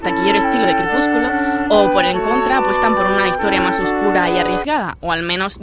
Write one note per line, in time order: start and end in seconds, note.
0.00 0.86 C#4
0.00 0.85 E4
0.00 1.70 A4
0.00 0.43 A5
0.43 0.83 G5
0.83 2.10 D4
0.83 1.24 D4
0.83 1.68 F#5
1.24 1.66 C#4
1.70 2.11 B3
1.70 2.13 B4
1.70 2.12 G5
2.10 2.53 A3
2.10 3.37 F#4
2.10 2.53 C#5
2.10 2.96 A5
2.53 3.39 B3
2.53 3.37 D5
2.96 3.80 G5
3.37 3.79 C#4
3.37 3.77 E4
3.37 4.22 A4
3.77 4.63 D4
3.77 4.19 F#4
3.77 4.64 F#5
4.22 4.64 G#4
4.22 4.64 B4